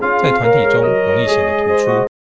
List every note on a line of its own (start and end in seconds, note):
0.00 0.20 C#4
0.00 0.42 F4
0.00 0.42 G#4
0.00 0.82 F5
0.20 0.41 C4
0.42 0.62 A#3
0.42 1.26 A#4
0.42 1.67 C#5
0.62 0.83 G#3
0.82 1.27 F#3
0.82 2.07 D#5
1.26 2.07 G#3
1.26 1.86 G#4
1.67 2.07 C5
1.86 2.07 F#4